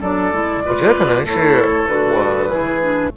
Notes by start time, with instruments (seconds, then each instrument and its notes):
0.00 bassoon F#3, clarinet D4, oboe A4, flute D5
0.32 bassoon G#3, clarinet E4
0.64 clarinet F4, oboe B4
1.22 bassoon A3, oboe A4, flute C#5
1.28 clarinet E4
1.87 bassoon D3, clarinet F#4, flute B4
2.48 bassoon E3, clarinet E4, oboe G#4
2.81 clarinet D4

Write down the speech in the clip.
我觉得可能是我